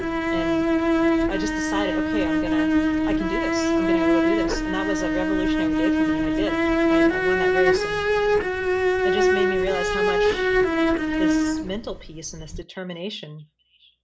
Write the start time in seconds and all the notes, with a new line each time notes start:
0.00 E4
1.30 D#4
3.19 E4
4.53 D#4
6.45 E4
7.10 F#4
7.75 G#4
8.41 F#4
9.67 G#4
10.33 F#4
10.63 E4
10.97 D#4